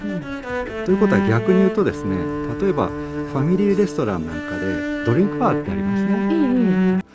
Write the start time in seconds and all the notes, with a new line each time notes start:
0.00 D4
0.22 C#4
0.43 B3
0.67 A3
0.88 G3
1.32 A3
1.79 D3
4.31 D4
5.20 D3
5.66 G3
6.55 F#3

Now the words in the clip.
うん、ということは逆に言うとですね例えばファミリーレストランなんかでドリンクバーってありますね。ええ、